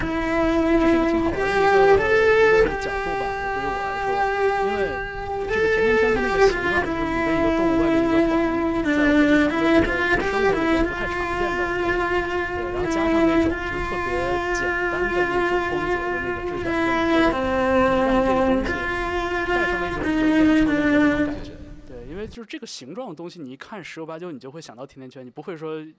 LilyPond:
\new Staff \with { instrumentName = "cello" } { \time 4/4 \tempo 4 = 90 e'2 g'4 a'4 | g'1~ | g'16 a'4 g'8 f'8 e'4.~ e'16~ | e'4~ e'16 d'4 e'8 f'8 g'8 e'16~ |
e'16 f'2. e'8.~ | e'16 f'2.~ f'8.~ | f'4 e'4 c'2 | f'2 dis'4 d'4 | }